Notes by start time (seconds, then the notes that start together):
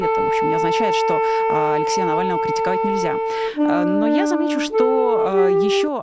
0.00 A4
3.53 D4
4.70 A4
5.29 G4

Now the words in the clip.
это, в общем, не означает, что э, Алексея Навального критиковать нельзя. Э, но я замечу, что еще